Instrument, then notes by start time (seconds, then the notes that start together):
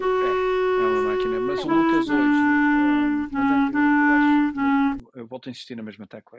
clarinet
0.00 F#4
1.65 E4
2.05 D4
3.30 C#4
3.71 D4
4.53 C#4